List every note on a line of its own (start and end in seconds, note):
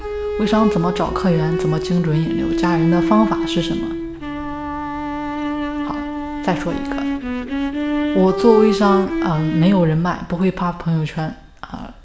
0.00 1.05 G#4
1.06 2.11 F#4
2.11 4.19 E4
4.19 6.68 D4
6.68 7.20 C#4
7.21 7.47 B3
7.48 7.72 C#4
7.72 8.25 D4
8.28 8.79 G4
8.79 9.06 F#4
9.08 9.32 E4
9.32 9.85 D#4